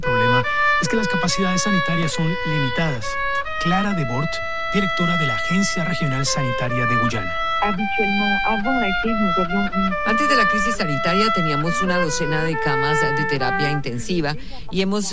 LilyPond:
\new Staff \with { instrumentName = "oboe" } { \time 4/4 \tempo 4 = 139 b'4 d''4 b'4 cis''4~ | cis''4 b'2 cis''4 | dis''4 e''2.~ | e''2~ e''8 c''4 d''8~ |
d''8 e''4. g''2 | f''4 e''4 f''8 e''8 d''4~ | d''4 e''2 d''8 c''8 | b'4 a'2 g'4 | }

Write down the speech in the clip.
problema es que las capacidades sanitarias son limitadas. Clara de Bort, directora de la Agencia Regional Sanitaria de Guyana. Antes de la crisis sanitaria teníamos una docena de camas de terapia intensiva y hemos